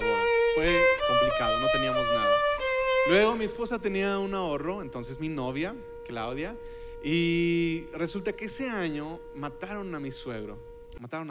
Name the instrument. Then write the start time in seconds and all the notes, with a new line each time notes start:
violin
0.00 A#4
0.66 C5
0.99 D5
1.30 D#5
1.94 D5
2.59 C5
3.23 A#4